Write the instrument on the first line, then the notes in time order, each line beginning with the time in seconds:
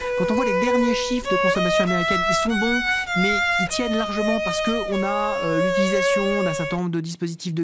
violin
0.00 B4
1.24 C#5
1.55 D#5
1.86 E5
2.49 F#5
3.06 F5
3.69 D#5
4.92 C#5